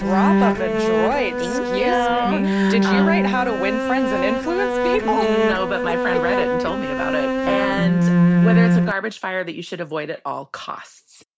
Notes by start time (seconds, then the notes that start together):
0.00 G3
0.56 A3
1.12 B3
2.23 G3
3.33 C4
4.43 B3
5.00 A3
5.56 B3
6.68 C4
7.77 F3